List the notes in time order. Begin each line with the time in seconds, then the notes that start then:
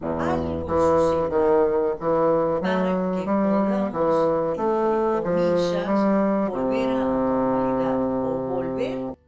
0.00 E2
0.67 E3
1.29 D#3
2.00 E3
2.60 F#3
3.25 G3
3.92 E3
4.57 A3
5.23 F3
5.85 G3
6.52 C3